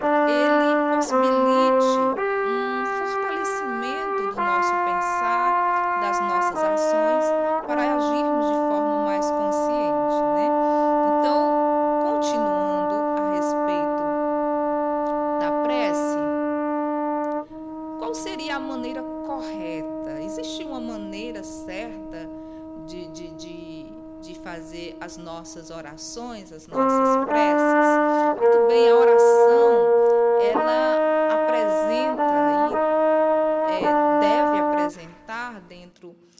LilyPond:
\new Staff \with { instrumentName = "trombone" } { \time 4/4 \tempo 4 = 55 d'4 c'4 g'2 | f'2 dis'4 d'4~ | d'1~ | d'1 |
dis'1~ | dis'1~ | dis'8 c'8 d'4 ais2 | dis'4. d'8 dis'4 d'4 | }